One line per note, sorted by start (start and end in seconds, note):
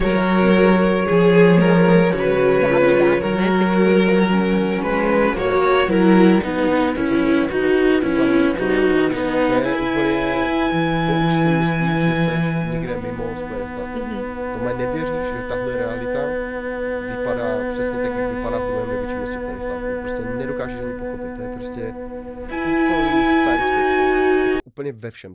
0.00 1.06 F#3
0.00 1.05 F#4
0.00 1.05 A#4
0.00 4.28 C#5
1.05 2.13 F3
1.05 1.59 G#4
1.05 2.12 G#4
1.59 2.13 A#4
2.12 3.20 C#3
2.12 2.66 F#4
2.12 3.20 B4
2.69 3.21 F4
3.20 4.83 F#3
3.20 4.28 F#4
3.20 4.81 A#4
4.28 5.36 C#4
4.28 9.64 F#5
4.83 5.33 G#3
4.83 5.36 B4
5.33 5.86 A#3
5.33 5.88 F#4
5.33 5.90 C#5
5.87 6.40 F#3
5.87 6.41 E4
5.87 6.43 A#4
6.41 6.95 B3
6.41 6.95 D#4
6.41 24.60 B4
6.95 7.49 C#4
6.95 7.48 E4
7.48 8.02 D#4
7.48 8.01 F#4
8.01 8.56 C#4
8.01 8.54 E4
8.58 9.11 D#4
8.58 9.10 F#4
9.10 9.63 B3
9.10 9.63 D#4
9.63 10.70 E4
9.63 12.84 E4
9.63 12.83 G#5
10.71 12.85 E3
12.83 22.49 B3
12.83 22.48 D#4
12.83 22.47 F#5
22.49 23.56 E4
22.49 23.58 E4
22.49 24.60 G#5
23.58 24.60 D#4
23.58 24.60 F#4